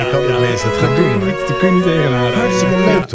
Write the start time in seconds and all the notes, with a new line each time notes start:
0.00 B3 F#4 B4 D#5
0.30 A#3
0.58 G#3 G#4 E5
1.20 A#3 F#4 C#5
1.80 B3 D#5
2.14 B4
2.42 F#3 C#5
2.72 A#4